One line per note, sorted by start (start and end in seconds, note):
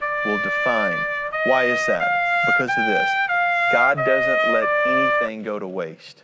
0.01 1.31 D5
1.31 1.97 D#5
1.99 2.65 F5
2.67 3.28 G5
3.28 3.94 F5
3.97 4.61 D#5
4.61 5.27 D5